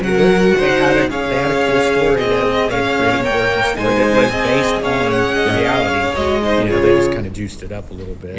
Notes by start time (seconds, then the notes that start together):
0.00 F#3 F#4 F#5
0.06 A#4
0.56 D#4 C5
1.09 C#4 G#4 C#5 F5
2.17 C4 D#5
2.69 C#4 C#5 F5
3.22 A#3 A#4 G5
3.75 G#3 D#4 C5 G#5
4.29 C4 G#4 D#5
4.81 C#4 C#5 F5
5.10 F#5
5.34 D#5
5.63 F5
5.87 C#5
6.15 G#3 F#4 D#5
6.42 D#4 C5
6.66 C#3 F4 G#4 C#5